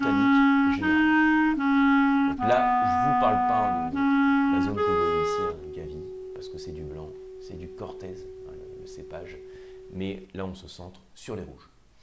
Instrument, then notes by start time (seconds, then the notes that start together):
clarinet
0.00 C#4
0.79 D#4
1.56 C#4
2.37 B3
3.92 C#4
4.74 G#4
5.53 F#4